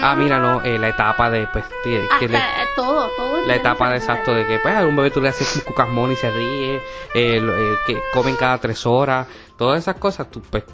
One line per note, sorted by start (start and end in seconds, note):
0.03 0.28 D#4
0.28 0.56 E4
0.57 1.70 F#4
1.70 2.27 B4
2.28 2.81 C#5
2.81 3.95 B4
3.98 5.09 A4
5.09 5.64 B4
5.64 7.05 C5
7.09 7.20 D5
7.20 7.34 E5
7.36 7.92 D5
7.92 8.19 C5
8.19 8.48 A#4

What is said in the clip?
Ah, mira, no, eh, la etapa de, pues, que hasta le- todo, todo. la etapa de exacto de que pues a un bebé tú le haces un cucasmón y se ríe eh, eh, que comen cada tres horas todas esas cosas tú pues